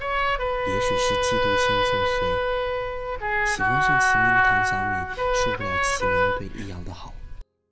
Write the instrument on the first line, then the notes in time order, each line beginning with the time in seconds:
oboe
0.00 C#5
0.38 B4
3.20 G#4
3.58 F#4
5.16 B4
5.59 C#5
5.99 B4